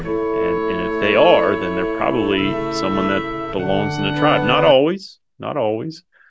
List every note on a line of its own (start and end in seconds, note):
0.00 4.14 A3
0.00 3.53 E4
0.00 2.37 C#5
0.06 2.39 A3
2.37 3.57 C#3
2.37 3.54 E5
3.56 4.71 D3
3.56 4.71 D4
3.56 4.71 F#5
4.14 4.71 B3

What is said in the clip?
And and if they are, then they're probably someone that belongs in the tribe. Not always, not always,